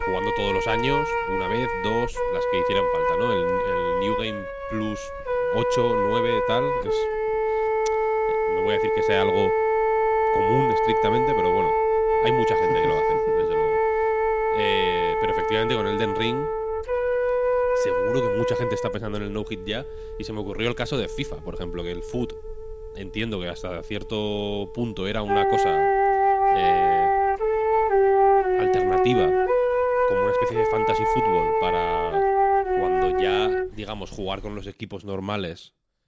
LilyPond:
\new Staff \with { instrumentName = "flute" } { \time 4/4 \tempo 4 = 57 ais'2 b'2 | cis''4 b'4. a'4.~ | a'1~ | a'1 |
b'2 a'2~ | a'1 | g'2 a'8 g'8 fis'4 | b'4 a'4. g'8 fis'4 | }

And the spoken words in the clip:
Jugando todos los años, una vez, dos, las que hicieran falta, ¿no? El, el New Game Plus 8, 9, tal, es... eh, No voy a decir que sea algo común estrictamente, pero bueno, hay mucha gente que lo hace, desde luego. Eh, pero efectivamente con Elden Ring seguro que mucha gente está pensando en el no-hit ya. Y se me ocurrió el caso de FIFA, por ejemplo, que el foot, entiendo que hasta cierto punto era una cosa eh, alternativa, como una especie de fantasy fútbol para cuando ya, digamos, jugar con los equipos normales